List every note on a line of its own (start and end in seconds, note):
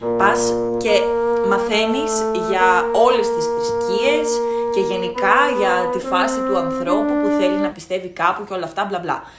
0.00 0.86 A#2
0.86 1.71 A#3
1.71 2.56 A3
2.57 5.13 A#3
5.13 5.99 B3
6.03 6.86 C4
6.86 7.71 D4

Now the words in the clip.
πας και μαθαίνεις για όλες τις θρησκείες και γενικά για τη φάση του ανθρώπου που θέλει να πιστεύει κάπου και όλα αυτά μπλα μπλα.